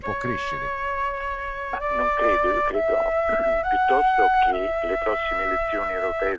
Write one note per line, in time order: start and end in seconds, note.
0.02 1.80 C#5
1.80 2.71 D5
2.72 3.63 E5
3.63 4.52 F#5
4.52 6.34 E5